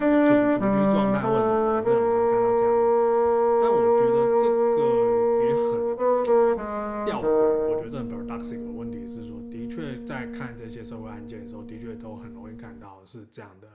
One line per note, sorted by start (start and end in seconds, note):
0.00 0.59 D4
0.59 1.20 G3
1.21 1.82 A3
1.83 5.97 A#3
5.97 6.25 B3
6.25 6.56 A#3
6.56 7.17 G#3
7.21 7.82 D#3
7.82 12.84 A#3